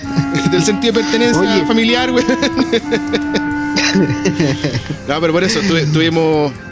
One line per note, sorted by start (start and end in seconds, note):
0.00 0.90 C#4
0.90 1.84 D4
1.84 2.77 E4
2.82 4.69 D4